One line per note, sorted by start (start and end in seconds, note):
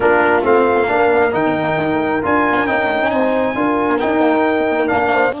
0.00 0.44 A#3
0.00 0.42 D4
0.00 0.89 F4
0.00 0.43 A#4
0.42 0.88 A3
0.42 0.86 C4
0.42 1.34 F5
0.86 1.33 A#3
0.86 1.31 D4
0.93 3.11 A#4
1.32 1.77 D#3
1.32 2.21 D#4
1.32 2.22 G5
1.77 2.21 D#4
2.22 2.68 D4
2.22 2.66 F4
2.22 2.66 G#5
2.66 3.11 C#4
2.66 3.55 D#4
2.66 3.10 G5
3.10 3.55 C4
3.10 3.55 C5
3.10 3.99 G#5
3.55 3.99 D4
3.55 3.99 F4
3.55 5.11 A#4
3.99 4.87 D#4
3.99 4.92 D#4
3.99 4.88 G5
4.87 5.32 A#3
4.87 5.31 D4
4.87 5.32 F5
5.11 5.32 C5